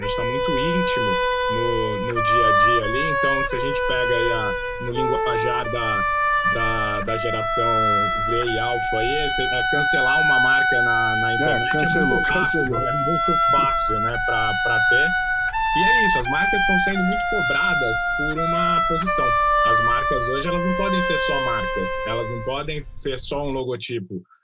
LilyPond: \new Staff \with { instrumentName = "oboe" } { \time 4/4 \tempo 4 = 85 b'2. d''4 | cis''4 b'2 a'4 | d''2 e''2 | fis''1~ |
fis''2 e''2 | fis''2 a''4 g''4 | f''2 e''4 d''4~ | d''4 c''2. | }